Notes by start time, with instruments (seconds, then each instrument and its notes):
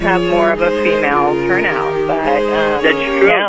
0.00 cello F3, viola F4, violin G#4 C#5
0.29 cello G3
0.54 cello G#3, viola D#4, violin C5
1.10 cello C#3, viola F4, violin A#4
1.66 cello D#3, viola D#4, violin G4
2.22 cello G#3, violin G#4 C5
2.76 cello A#3, viola C#4, violin C#5
3.05 violin G4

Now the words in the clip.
have more of a female turnout. But um, That's true. no.